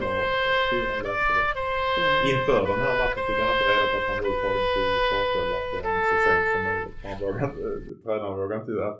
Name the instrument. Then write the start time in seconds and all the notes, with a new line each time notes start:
oboe
0.00 C5
1.04 D5
1.54 C5
2.64 B4
3.15 C5
4.23 B4
5.83 A4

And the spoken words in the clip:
Jag, Jo. jag läste rätt. Inför den här matchen fick han inte reda på att han var uttagen till startelvan förrän så sent som möjligt. För han vågade, äh, tränaren vågade inte,